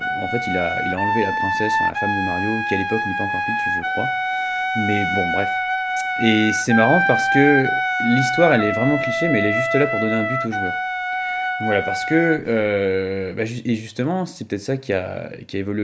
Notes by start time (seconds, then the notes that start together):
0.00 F#5
0.96 A5
1.94 G#5
3.82 F#5
6.68 G5
7.63 F#5
8.58 E5
10.51 F#5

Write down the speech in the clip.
en fait il a, il a enlevé la princesse, enfin la femme de Mario, qui à l'époque n'est pas encore Peach, je crois. Mais bon, bref. Et c'est marrant parce que l'histoire, elle est vraiment cliché, mais elle est juste là pour donner un but aux Voilà, parce que, euh, bah, et justement, c'est peut-être ça qui a, qui a évolué